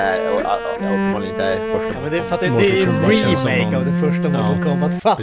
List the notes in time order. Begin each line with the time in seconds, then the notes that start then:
0.00 A3
0.41 A#3
0.79 G3
1.16 A3
1.93 A#3
2.71 C4
3.49 F3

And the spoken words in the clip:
är, uppenbarligen inte är första Ja, men Mortal det, att Kombat. det, är en Mortal remake någon- av det första Mortal Ja, Kombat, fattar